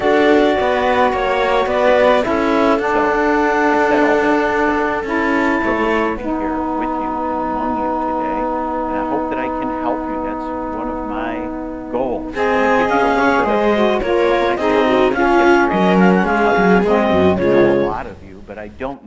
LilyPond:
<<
  \new Staff \with { instrumentName = "clarinet" } { \time 4/4 \tempo 4 = 107 d''2 cis''4 d''4 | e''4 fis''2.~ | fis''4 a''2 fis''4~ | fis''1~ |
fis''1~ | fis''2 gis''4 f''4 | dis''4 cis''4 dis''4 f''4 | dis''8 f''16 fis''16 f''4 dis''4 cis''4 | }
  \new Staff \with { instrumentName = "viola" } { \time 4/4 a'4 b'4 cis''4 b'4 | a'1~ | a'2 cis''4 b'4~ | b'1~ |
b'1~ | b'2 dis''4. cis''8 | c''4 ais'4 gis'8 fis'8 f'4 | ais'4 gis'4. fis'8 f'4 | }
  \new Staff \with { instrumentName = "saxophone" } { \time 4/4 fis'1 | e'4 d'2.~ | d'4 e'2 dis'4~ | dis'1~ |
dis'1~ | dis'2 gis'2~ | gis'8 fis'8 f'4 dis'4 cis'4~ | cis'2 c'4 gis4 | }
  \new Staff \with { instrumentName = "cello" } { \time 4/4 d'4 b4 ais4 b4 | cis'4 d'2.~ | d'4 cis'4 a4 b4~ | b1~ |
b1~ | b2 c'4 cis'4 | gis4 ais4 c'4 cis'4 | fis4 gis8 fis8 gis8 fis,8 cis4 | }
>>